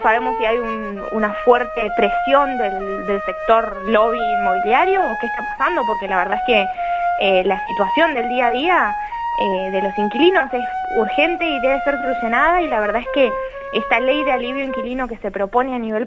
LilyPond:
\new Staff \with { instrumentName = "flute" } { \time 4/4 \tempo 4 = 129 a'4 cis''4 dis''2 | f''4 fis''4 dis''2 | cis''8 dis''8 f''4 fis''8. gis''4~ gis''16 | ais''4 gis''8 fis''4 f''4 fis''8 |
gis''8 ais''4 fis''4 gis''4 ais''8~ | ais''8 gis''2 fis''4.~ | fis''8 f''2~ f''8 dis''4 | c''4 cis''4 c''4 cis''8 c''8 | }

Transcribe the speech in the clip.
sabemos si hay una fuerte presión del, del sector lobby inmobiliario o qué está pasando, porque la verdad es que eh, la situación del día a día eh, de los inquilinos es urgente y debe ser solucionada y la verdad es que esta ley de alivio inquilino que se propone a nivel